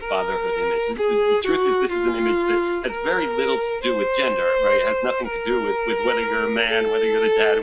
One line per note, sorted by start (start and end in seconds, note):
0.00 0.95 A#4
0.97 1.44 G#4
1.44 1.89 F#4
1.89 2.84 F4
2.87 3.81 A#4
3.81 5.23 C5
5.23 6.66 A#4
6.69 7.62 A4